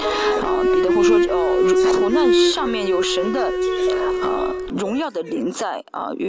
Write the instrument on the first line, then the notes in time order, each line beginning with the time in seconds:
viola
0.00 G#4
0.45 F#4
0.86 F4
1.28 F#4
2.10 F4
2.57 F#4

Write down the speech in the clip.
啊，彼得会说哦，苦难上面有神的啊荣耀的灵在啊，